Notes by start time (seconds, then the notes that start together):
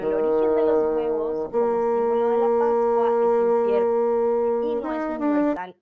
0.00 D#3
1.52 A#3
4.82 D#4
5.19 D4